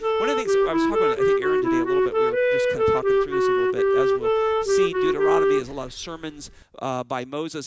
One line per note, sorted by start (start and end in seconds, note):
0.00 0.45 A4
0.45 0.68 G4
0.69 0.92 E4
0.92 1.15 A4
1.17 1.40 G4
1.40 1.62 F#4
1.62 1.84 E4
1.84 2.07 F#4
2.11 2.32 A4
2.32 2.77 B4
2.77 3.00 A4
3.02 3.25 G4
3.27 3.73 F#4
3.73 4.20 G4
4.20 4.65 A4
4.65 4.89 G4
4.90 5.13 F#4
5.15 5.62 G4